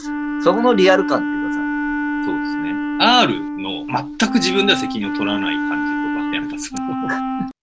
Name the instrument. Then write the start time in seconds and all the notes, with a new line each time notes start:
clarinet
0.00 D4
4.21 C4
4.99 D4
6.70 C4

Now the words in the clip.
そこのリアル感っていうかさ、そうですね。R の 全く自分では責任を取らない感じとか、やっぱその、